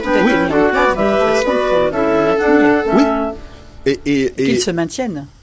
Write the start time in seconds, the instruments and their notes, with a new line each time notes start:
0.00 bassoon B3, clarinet D4 G5, viola B4
0.23 bassoon C#4, clarinet E4
0.49 bassoon D4, clarinet F#4 F#5, viola A4
0.73 bassoon B3, viola D5
0.94 bassoon G3, clarinet G4 E5, viola B4
1.18 bassoon A3
1.42 bassoon B3, clarinet F#4 D5
1.90 bassoon C#4, clarinet E4 E5, viola A4
2.36 clarinet D4 F#5, bassoon D4
2.83 bassoon A3, clarinet C#4 E5